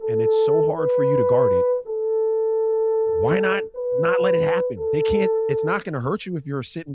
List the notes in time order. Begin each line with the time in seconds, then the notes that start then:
0.00 A4
0.75 B4
1.85 A4
3.74 B4
4.76 A4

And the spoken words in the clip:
and it's so hard for you to guard it why not not let it happen they can't it's not going to hurt you if you're sitting